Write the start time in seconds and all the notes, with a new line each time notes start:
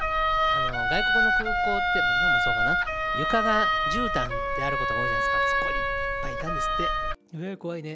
0.00 D#5
0.72 F#5
1.44 F5
2.85 D#5
4.29 C#5
6.45 D#5